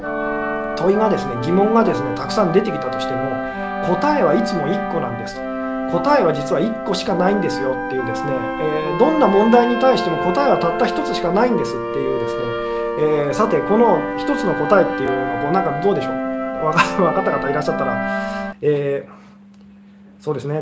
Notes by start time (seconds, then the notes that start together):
0.00 D3 A3 F#4 D5
0.90 G3 B3 G4
1.33 A3 C4
1.73 B3
1.80 D4
2.20 G3 B3
2.64 C4 E5
3.53 G3 B3 D5
5.32 C4 E5
7.05 B3 D4 G5
7.94 C4 E4 C5
8.81 F3 F4 A5
9.72 A3 F5
11.47 A#3 A#4 D5
13.24 B3 D4 G4
14.12 G5
15.03 F5
15.90 C4 E5
16.76 F3 A4 D5
17.22 E5
17.45 F5
17.62 G3 G4 E5
18.11 A3